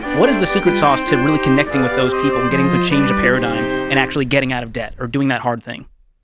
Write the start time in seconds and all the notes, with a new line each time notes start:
0.00 B3 D4 D5 G5
0.22 A3 C5
0.41 G4 D5
0.47 B3
0.63 G3 F4 B4
0.83 C4 D#4 C5
1.06 D4 F4
1.25 D#4 G4
1.65 B3 G#4 D5 F5
1.88 G4
2.06 C4 C5 D#5
2.31 D5
2.49 F3 G#4 D#5
2.71 F4
2.89 G3 D4 B4 D5
3.15 D#4 F4
3.31 C3 D#4 G4 C5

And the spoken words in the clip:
What is the secret sauce to really connecting with those people and getting them to change a paradigm and actually getting out of debt or doing that hard thing?